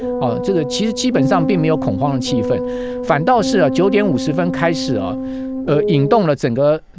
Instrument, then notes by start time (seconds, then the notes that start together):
tuba
0.00 B3
1.12 C4
2.25 B3
3.38 C4
5.67 G#3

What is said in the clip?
哦，这个其实基本上并没有恐慌的气氛，反倒是啊，九点五十分开始啊，呃，引动了整个